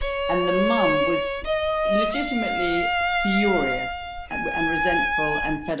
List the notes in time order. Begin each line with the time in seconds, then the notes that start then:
0.01 C#5
1.44 D#5
2.13 F5
4.30 G#5